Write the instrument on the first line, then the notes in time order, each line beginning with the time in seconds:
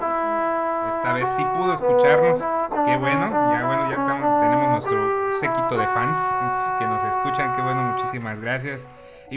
trombone
0.00 E4
1.20 F#4
1.79 B3
2.39 E4
2.74 D4
2.99 C#4
3.30 D4
3.60 E4
3.94 C#4
4.20 D4
4.85 G4
5.42 E4
5.75 F#4